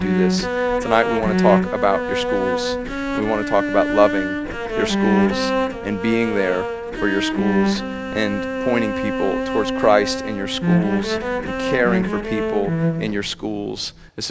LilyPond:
\new Staff \with { instrumentName = "cello" } { \time 4/4 \tempo 4 = 147 fis4 b4 ais4 fis4 | b2. cis'4 | d'2. ais8 a8 | g4 c'4 ais2~ |
ais4 dis'4 g4 c'4~ | c'1~ | c'2 f8 g8 a8 b8 | c'4 fis8 gis8 a4 e4 | }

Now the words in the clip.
do this. Tonight, we want to talk about your schools. We want to talk about loving your schools and being there for your schools and pointing people towards Christ in your schools and caring for people in your schools. This